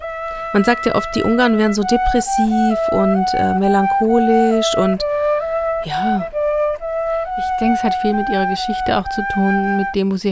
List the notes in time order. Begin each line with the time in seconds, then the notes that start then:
0.00 E5
1.78 F#5
2.25 G5
2.49 F#5
2.69 E5
3.15 F#5
3.60 G5
4.06 F#5
4.50 E5
4.98 D5
5.40 E5
5.88 F#5
6.18 E5
6.32 D5
6.80 E5
7.24 F#5
8.11 G5
8.56 F#5
9.03 G5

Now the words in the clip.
Man sagt ja oft, die Ungarn wären so depressiv und äh, melancholisch und ja. Ich denke, es hat viel mit ihrer Geschichte auch zu tun, mit dem, wo sie